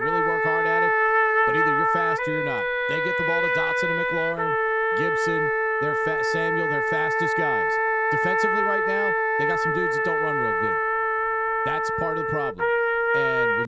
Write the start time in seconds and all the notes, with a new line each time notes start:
0.00 A4
2.18 B4
4.37 A4
12.59 A#4